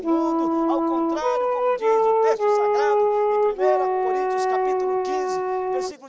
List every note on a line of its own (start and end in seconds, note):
0.00 1.18 E4
1.21 1.78 B4
1.78 2.36 A4
2.36 3.53 G#4
3.53 5.89 F#4